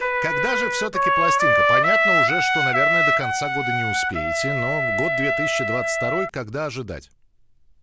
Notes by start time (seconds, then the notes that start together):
0.00 B4
0.93 C#5
1.39 D5
1.83 E5
2.28 F#5
2.73 E5
3.20 F#5
4.14 E5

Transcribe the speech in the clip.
Когда же все-таки пластинка? Понятно уже, что, наверное, до конца года не успеете, но год 2022, когда ожидать?